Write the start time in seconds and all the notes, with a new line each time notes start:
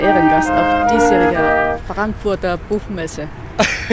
0.00 D#4 G4 G5
0.44 G#3 C5 F5
0.85 A#3 D4 A#4
1.10 G#4
1.33 D#3 A#3 G4 D#5